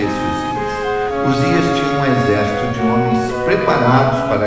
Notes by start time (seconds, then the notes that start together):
0.00 C4 D#4 D#5 G#5
0.54 G#3 G#4 C5
0.83 F#5
1.09 C#4 C#5 F5
2.47 B3
2.74 A#3 F#4 F#5
3.30 B3 B4 D#5
3.58 A#3
3.83 G#3 B3 E5
4.11 C#4